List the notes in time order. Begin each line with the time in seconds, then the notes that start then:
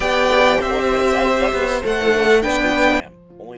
0.00 B3 G4 D5 G5
0.58 C4 C5 E5
1.53 B3
1.81 A3 A4 F#5
2.42 B3 D4 B4 G5